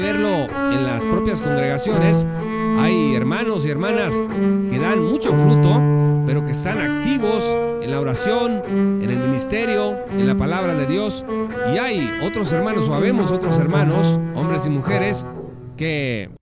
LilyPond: \new Staff \with { instrumentName = "double bass" } { \time 4/4 \tempo 4 = 125 d'4 cis'4 a4 b4 | e4 a2. | ais8 a8 g4 a4 d4~ | d2 d'4 ais4~ |
ais4 b4 g4 c'4 | b4 g4 c'4. a8 | b4 e'4 b8 a8 g8 fis8 | e8 d8 e4 fis4 b,4 | }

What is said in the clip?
verlo en las propias congregaciones. Hay hermanos y hermanas que dan mucho fruto, pero que están activos en la oración, en el ministerio, en la palabra de Dios. Y hay otros hermanos, o habemos otros hermanos, hombres y mujeres, que